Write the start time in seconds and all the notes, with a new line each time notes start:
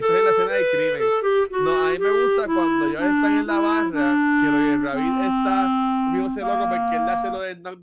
0.00 A4
0.49 B4
0.98 A4
1.22 G4
1.50 F#4
1.97 G4
2.45 E4
2.98 D4
3.45 E4
3.91 D4
4.92 C4
6.39 A#3